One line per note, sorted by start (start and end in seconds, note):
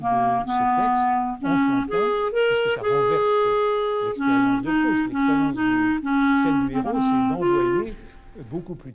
0.00 0.45 A#3
0.45 1.37 B3
1.40 1.86 C#4
1.87 2.32 G#4
2.32 2.78 A#4
2.80 4.16 G#4
4.16 4.62 C#4
4.62 5.08 D#4
5.10 5.53 C#4
5.53 5.99 D#4
6.02 6.70 C#4
6.70 6.82 C4
6.83 6.91 A#3
6.91 7.37 C4
7.37 7.84 F4